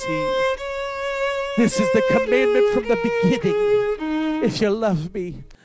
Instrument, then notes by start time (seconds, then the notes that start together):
violin
0.00 C5
0.57 C#5
1.71 C5
2.26 G#4
2.84 A#4
3.42 G#4
3.98 D#4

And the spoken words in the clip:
This is the commandment from the beginning. If you love me,